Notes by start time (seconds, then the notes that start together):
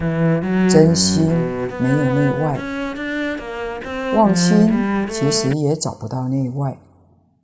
0.00 E3
0.42 F#3
0.85 F#2
1.30 B2
1.69 B3
2.55 C#4
2.96 D4
3.38 A#3
3.84 C4
4.24 F3
4.70 G3
5.08 A3